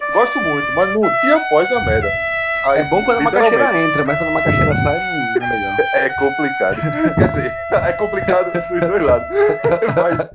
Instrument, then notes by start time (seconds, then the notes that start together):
trumpet
0.00 D5
1.01 E5
1.35 F#5
2.02 E5
2.68 F#5
3.38 D5
4.06 E5
4.71 F#5
5.40 G5
6.08 F#5
6.75 E5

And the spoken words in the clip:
Gosto muito, mas no dia após é a merda. Aí, É bom quando a macaxeira entra, mas quando a macaxeira sai, não, não é legal. É complicado. Quer dizer, é complicado dos dois lados. Mas